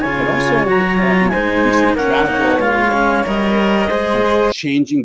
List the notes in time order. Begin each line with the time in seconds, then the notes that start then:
0.00 C#3 F4 C#5 G#5
0.66 F#3 F#4 A#5
0.97 F4
1.28 G#3 D#4 C5 G#5
1.94 A#3 C#4 A#4 F#5
2.26 D#4 C#5
2.59 G#3 F4 F5
2.92 C#4
3.24 G3 A#4 D#5
3.88 G#3 G#4 C5